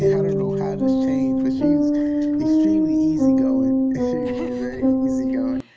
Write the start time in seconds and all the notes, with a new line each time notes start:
0.00 G3
0.79 C4
1.60 D4
2.40 D#4
3.18 C4
3.97 B3
4.81 C4